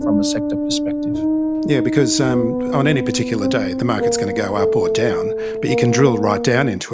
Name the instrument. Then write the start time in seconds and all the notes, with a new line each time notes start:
tuba
0.00 D4
1.13 D#4
2.27 B3
3.39 C4
3.97 A#3
4.55 A3
5.66 A#3